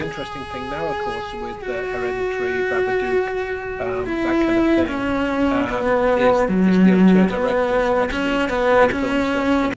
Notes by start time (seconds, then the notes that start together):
0.00 G#4
1.61 F#4
4.05 E4
4.86 C#4
5.69 B3
6.48 F#3
7.29 B3
8.11 C#4
8.49 B3
8.91 C#4